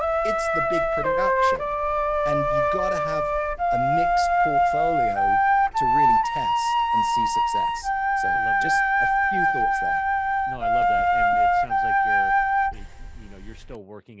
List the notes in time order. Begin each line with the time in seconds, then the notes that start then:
0.00 E5
1.03 C5
1.58 D5
3.57 F5
5.15 G5
5.73 A5
6.22 A#5
7.82 G5
10.60 F5
11.69 G5